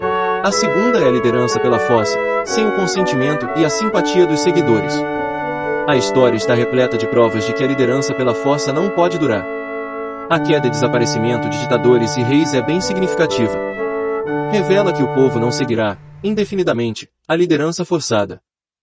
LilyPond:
<<
  \new Staff \with { instrumentName = "trumpet" } { \time 4/4 \tempo 4 = 122 cis''4 e''4 cis''4. d''8 | e''4 fis''4 d''4 e''4 | fis''1 | e''1~ |
e''1~ | e''4 fis''2.~ | fis''2. e''4~ | e''4 fis''2. | }
  \new Staff \with { instrumentName = "horn" } { \time 4/4 a'4 b'4. a'4. | b'4 fis'4. b'8 a'4~ | a'2. b'4~ | b'4 a'2.~ |
a'1~ | a'1~ | a'2 b'2 | a'1 | }
  \new Staff \with { instrumentName = "trombone" } { \time 4/4 fis'4 e'2 fis'4 | e'4 cis'4 d'8 g'8 fis'8 e'8 | d'1~ | d'4 cis'2.~ |
cis'1~ | cis'4 d'2.~ | d'1 | cis'4 d'2. | }
  \new Staff \with { instrumentName = "tuba" } { \time 4/4 fis4 gis4 a4 gis8 fis8 | gis4 ais4 b4 cis'4 | d'4 d4 d'8 cis'8 b8 a8 | g4 a2.~ |
a1~ | a4 d2.~ | d4 d'8 cis'8 b8 a8 g4 | a4 d2. | }
>>